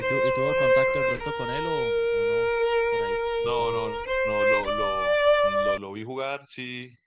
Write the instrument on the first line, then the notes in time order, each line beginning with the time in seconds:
violin
0.00 C5
1.19 A#4
4.05 C5
4.64 D5